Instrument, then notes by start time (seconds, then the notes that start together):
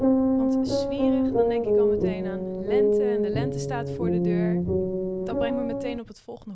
tuba
0.00 C4
0.69 C#4
0.98 C4
1.34 A#3
1.64 G#3
2.00 F#3
2.66 G#3
3.34 C#3
4.00 F3
4.67 F#3
5.31 C#4